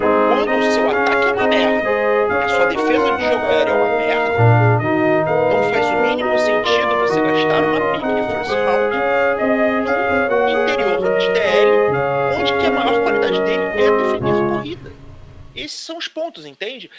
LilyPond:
<<
  \new Staff \with { instrumentName = "trumpet" } { \time 4/4 \tempo 4 = 131 gis'4 dis''4 f''4 dis''4~ | dis''4 f''4 fis''2 | f''2~ f''8 dis''4 f''8~ | f''4. dis''4 d''4 dis''8~ |
dis''4. fis''2 f''8~ | f''8 dis''4 f''4 fis''4 f''8 | dis''2 f''2~ | f''4 dis''2 cis''4 | }
  \new Staff \with { instrumentName = "horn" } { \time 4/4 dis'4 gis'2. | c''4 cis''8 c''8 ais'4 dis''8 cis''8 | b'8 ais'4. gis'8 fis'4 b'8~ | b'8 ais'4 fis'8 gis'8 ais'4.~ |
ais'4. gis'8 ais'8 c''4 cis''8~ | cis''8 dis''4 cis''2~ cis''8~ | cis''4 c''4 cis''4 gis'4 | ais'2 gis'8 fis'8 f'4 | }
  \new Staff \with { instrumentName = "trombone" } { \time 4/4 c'4 dis'4 cis'4 dis'4 | gis'2 fis'8 f'8 dis'4~ | dis'4. d'4 dis'4.~ | dis'8 d'4 dis'4 f'4 fis'8~ |
fis'4 f'8 dis'4 gis'4.~ | gis'2~ gis'8 fis'8 gis'4 | ais'4 gis'2 cis'4~ | cis'2 c'4 gis4 | }
  \new Staff \with { instrumentName = "tuba" } { \time 4/4 gis4 c'4 cis'4 c'4 | gis4 cis'4 dis'8 cis'8 b8 ais8 | gis8 ais4 ais,4 dis4 ais8 | gis8 ais8 b4. ais4 dis8~ |
dis8 dis'8 cis'8 c'8 ais8 gis4 cis'8~ | cis'8 c'4 cis'8 c'8 ais4 gis8 | fis4 gis4 cis4 cis'8 c'8 | ais8 gis8 fis4 gis4 cis4 | }
>>